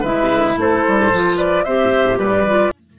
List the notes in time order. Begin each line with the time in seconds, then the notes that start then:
0.00 G#3 E4 B4 E5
0.57 A3 A4 C5
0.88 G3
1.12 F3 F4
1.36 B4 D5
1.64 C4 G4 C5 E5
2.18 G3 B4 D5
2.47 F4